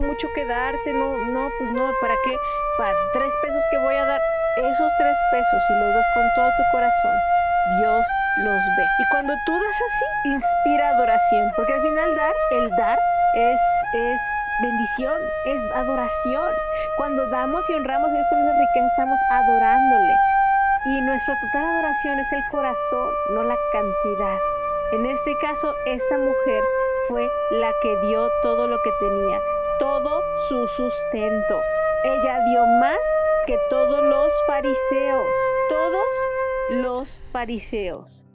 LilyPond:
\new Staff \with { instrumentName = "flute" } { \time 4/4 \tempo 4 = 52 ais'4. c''8 d''4 e''4 | f''2. g''4 | gis''4 f''4 dis''4 f''4 | gis''4 dis''2~ dis''8 f''8~ |
f''8 g''4. gis''4. d''8~ | d''2~ d''8 c''4 d''8~ | d''2. dis''4 | f''8 dis''8 d''4 c''2 | }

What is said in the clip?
mucho que darte, no, no, pues no, ¿para qué? Para tres pesos que voy a dar, esos tres pesos, si los das con todo tu corazón, Dios los ve. Y cuando tú das así, inspira adoración, porque al final dar, el dar es, es, bendición, es adoración. Cuando damos y honramos a Dios con esa riqueza, estamos adorándole. Y nuestra total adoración es el corazón, no la cantidad. En este caso, esta mujer fue la que dio todo lo que tenía, todo su sustento. Ella dio más que todos los fariseos, todos los fariseos.